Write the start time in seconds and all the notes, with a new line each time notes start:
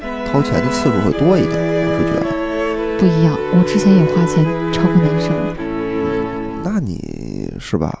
0.00 G#3 B3 B4 E5
1.10 E4 G#4 D5
1.16 E3
2.22 A3 A4 C#5
2.77 B4
3.34 D3 F#4
4.43 E3 E4 G#4
5.00 D4
5.57 A2 C#4 E4 A4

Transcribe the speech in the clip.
掏钱的次数会多一点，我是觉得。不一样，我之前也花钱超过男生，嗯那你是吧？